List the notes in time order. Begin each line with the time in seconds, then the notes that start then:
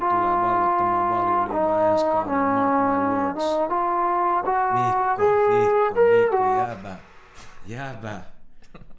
0.00 F4
1.52 D#4
2.26 C#4
3.35 D#4
3.69 F4
4.45 F#4
5.18 G#4
5.95 A#4
6.31 F#4